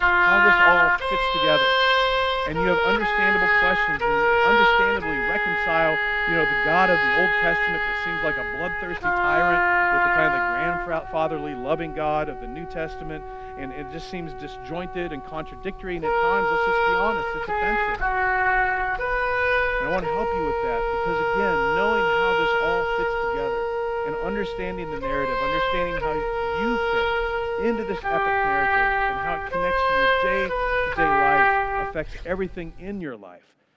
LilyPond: \new Staff \with { instrumentName = "oboe" } { \time 4/4 \tempo 4 = 60 f'4 c''4. ais'8 gis'4 | ais'4 gis'2.~ | gis'4 f'2 fis'4~ | fis'1 |
ais'4. gis'8 fis'4 b'4 | ais'1~ | ais'4 c''4 ais'2 | g'4. c''4 b'8 g'4 | }